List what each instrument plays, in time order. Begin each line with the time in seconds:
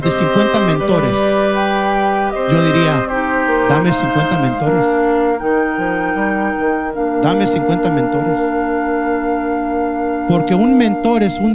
0.00 bassoon C4, clarinet G4, oboe C5, flute D#5
0.79 bassoon G3, oboe B4, flute D5
1.54 flute G5
2.30 bassoon C4, oboe C5, flute D#5
3.07 clarinet D#4, oboe G4, flute C5
3.46 bassoon A#3
3.84 bassoon G#3, oboe C5, flute F5
4.61 bassoon A#3, clarinet D4, oboe A#4
5.38 bassoon D#3, clarinet D#4, flute G5
5.77 bassoon F3
6.14 bassoon G3
6.58 bassoon D#3
6.91 bassoon A#3, clarinet D4, flute F5